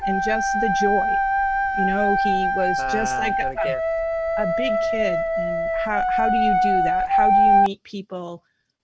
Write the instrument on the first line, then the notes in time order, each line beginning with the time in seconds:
flute
0.00 G5
3.55 E5
5.88 F#5
7.07 G5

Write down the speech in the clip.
and just the joy. You know he was just like a, a, a, big kid and how how do you do that? How do you meet people